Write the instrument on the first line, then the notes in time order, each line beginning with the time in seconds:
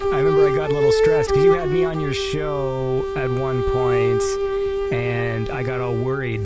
viola
0.00 G4
0.64 A4
1.26 G4
1.59 F#4
1.94 G4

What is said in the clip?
I remember I got a little stressed because you had me on your show at one point, and I got all worried